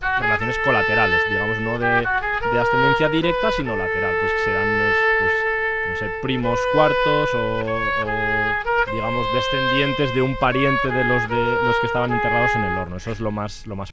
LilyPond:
\new Staff \with { instrumentName = "oboe" } { \time 4/4 \tempo 4 = 149 fis'8 gis'8 a'2.~ | a'8 g'8 fis'8 gis'8 ais'2 | b'4 a'2.~ | a'1 |
b'2. cis''4 | gis'4. ais'8 c''2~ | c''2 cis''4 gis'4 | ais'2 gis'2 | }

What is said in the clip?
relaciones colaterales, digamos, no de, de, ascendencia directa, sino lateral, pues que serán, pues, no sé, primos cuartos o, digamos, descendientes de un pariente de los, de los que estaban enterrados en el horno. Eso es lo más, lo más